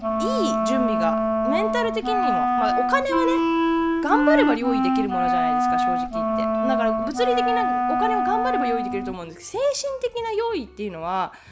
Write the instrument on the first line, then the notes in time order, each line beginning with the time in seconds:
clarinet
0.00 A3
2.02 B3
3.09 E4
4.06 D4
4.59 C4
5.07 B3
6.09 A3
7.12 B3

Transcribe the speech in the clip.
いい準備がメンタル的にも、まあ、お金はね頑張れば用意できるものじゃないですか正直言って。だから物理的なお金を頑張れば用意できると思うんですけど精神的な用意っていうのは